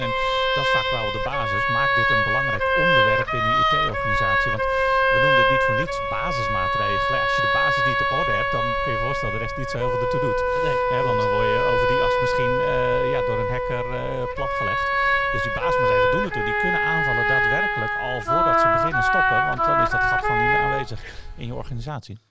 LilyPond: \new Staff \with { instrumentName = "oboe" } { \time 4/4 \tempo 4 = 92 c''2 cis''2 | c''4 dis''4 cis''4 c''4~ | c''4 cis''2.~ | cis''2. b'4~ |
b'1~ | b'2 cis''2 | b'4 gis'2. | e'4 fis'4 e'8 fis'8 gis'4 | }